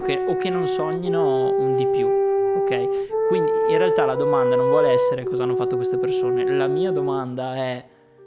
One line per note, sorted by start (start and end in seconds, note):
0.00 1.02 F#4
1.03 3.09 G4
3.09 4.13 A4
4.13 5.16 B4
5.21 7.24 F#4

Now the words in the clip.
che, o che non sognino un di più. Ok? Quindi in realtà la domanda non vuole essere cosa hanno fatto queste persone. La mia domanda è,